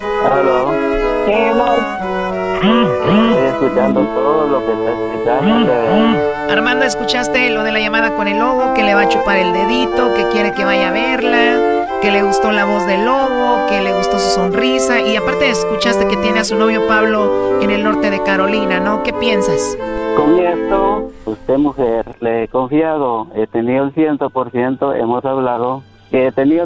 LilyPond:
<<
  \new Staff \with { instrumentName = "flute" } { \time 4/4 \tempo 4 = 91 dis''4 e''4 fis''4. e''8 | d''4 e''4 cis''2 | fis''1 | a''4 g''4 a''4 g''4~ |
g''4 f''4 g''4 a''4 | g''4 f''4 e''4 d''4~ | d''4 c''4 b'4 a'4~ | a'4 b'4 c''4 a'4 | }
  \new Staff \with { instrumentName = "violin" } { \time 4/4 b'8 ais'8 gis'4 cis''4 b'8 ais'8 | b'2 a'2~ | a'1~ | a'4 c''4. d''4. |
c''8 ais'8 a'4 c''2 | d''2 c''2 | b'4 a'4 g'4 fis'4~ | fis'4 gis'4 a'4 e'4 | }
  \new Staff \with { instrumentName = "horn" } { \time 4/4 gis'8 fis'8 e'8 dis'8 cis'4 fis'4~ | fis'4 e'2. | d'1~ | d'4 e'4 f'2 |
e'4 f'4 g'4 f'4 | d'4 g'2 a'4 | g'8 f'8 e'4 d'2~ | d'2 e'4 c'4 | }
  \new Staff \with { instrumentName = "bassoon" } { \time 4/4 gis4 cis'8 b8 ais8 gis8 fis4 | b8 a8 gis4 a4 a,4 | d1 | d'4 c'8 ais8 a4 ais4 |
c'4 d'4 e'4 f'4 | b2 c'4 f4 | g4 a4 b8 c'8 d'4 | c'4 b4 a2 | }
>>